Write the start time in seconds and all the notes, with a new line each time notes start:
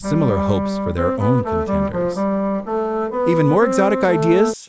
0.02 G3
0.95 C4
1.18 B3
1.44 A3
1.66 G3
1.92 F3
2.14 G3
2.65 A3
3.10 B3
3.59 C4
4.06 A3